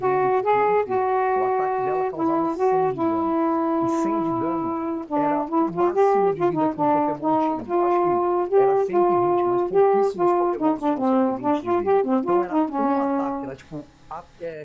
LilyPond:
\new Staff \with { instrumentName = "saxophone" } { \time 4/4 \tempo 4 = 142 fis'4 gis'4 fis'2~ | fis'4 e'4 fis'4 e'4~ | e'1 | d'4 e'8 f'8 g'4 f'8 dis'8 |
d'4 dis'4 f'2 | g'4 f'2 g'4 | f'4 dis'8 d'8 c'4 d'8 f'8 | g'8 c'8 f'8 dis'8 cis'2 | }